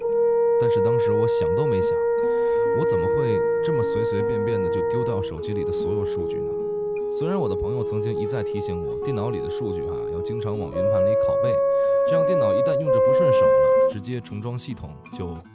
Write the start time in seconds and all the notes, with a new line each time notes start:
0.00 A#4
5.35 G#4
10.72 C#5
12.85 C5